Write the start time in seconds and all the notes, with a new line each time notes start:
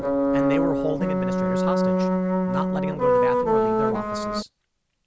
0.00 C#3
0.99 F#3
2.98 B3
3.44 A3
3.92 G#3